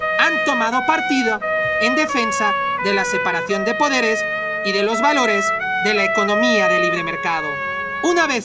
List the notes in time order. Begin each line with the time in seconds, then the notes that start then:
0.00 D#5
0.70 F#5
1.40 D#5
2.08 C#5
2.78 B4
3.49 D#5
4.91 E5
5.59 F#5
5.95 E5
6.27 D#5
6.96 C#5